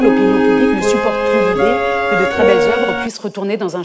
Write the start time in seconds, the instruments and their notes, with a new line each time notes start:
0.00 tuba C4, clarinet D#4, violin G#4, trumpet G#5
0.79 tuba G#3, clarinet G#4, violin C5
1.55 tuba C#4, violin C#5, trumpet F5
2.29 clarinet A#4, trumpet F#5
2.36 tuba A#3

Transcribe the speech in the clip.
l'opinion publique ne supportent plus l'idée que de très belles œuvres puissent retourner dans un